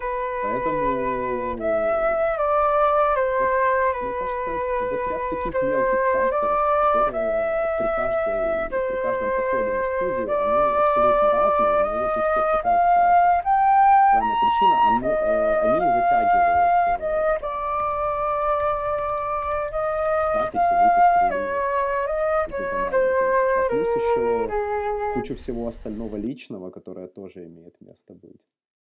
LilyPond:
\new Staff \with { instrumentName = "flute" } { \time 4/4 \tempo 4 = 76 b'2 e''4 d''4 | c''4 b'2 c''4 | d''4 e''2 c''4~ | c''4 d''2 dis''4 |
f''4 g''4 ais''4 dis''4 | f''4. dis''8 d''2~ | d''4 dis''4 f''4 cis''4 | dis''8 cis''8 c''4 ais'4 gis'4 | }